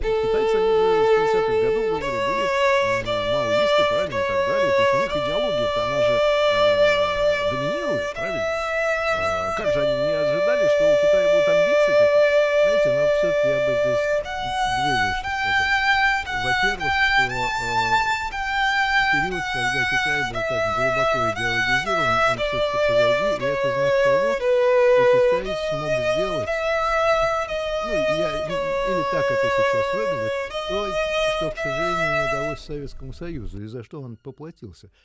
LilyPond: \new Staff \with { instrumentName = "violin" } { \time 4/4 \tempo 4 = 59 a'2 cis''4 d''4 | cis''4 d''2. | e''4. d''2~ d''8~ | d''2 fis''4 g''4 |
fis''8 g''8 a''4 g''4 fis''4 | e''4 fis''8 e''8 d''4 cis''4 | b'4 dis''4 e''4 dis''4 | cis''2 dis''4 e''4 | }